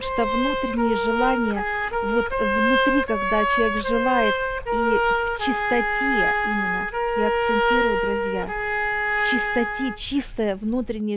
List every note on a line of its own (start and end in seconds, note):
0.00 0.77 C5
0.77 1.53 A#4
1.55 1.91 G#4
1.91 2.29 A#4
2.30 3.07 C5
3.07 3.83 C#5
3.83 4.60 C5
4.65 5.39 A#4
5.39 6.92 G#4
6.92 8.46 A#4
8.47 10.01 G#4